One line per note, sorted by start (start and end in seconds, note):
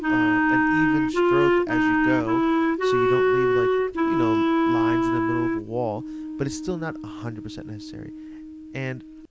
0.00 1.12 D#4
1.12 1.66 F4
1.66 2.22 D#4
2.24 2.77 E4
2.77 3.89 F#4
3.95 5.61 E4
5.61 9.25 D#4